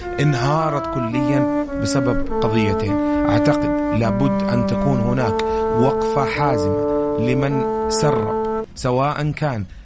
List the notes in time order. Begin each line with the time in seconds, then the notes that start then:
0.00 F4
0.56 E4
1.11 D4
1.66 C#4
2.28 A3
2.85 D4
4.01 G3
5.17 A3
6.33 D3
7.48 A3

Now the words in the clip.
انهارت كليا بسبب قضيتين أعتقد لابد أن تكون هناك وقفة حازمة لمن سرب سواء كان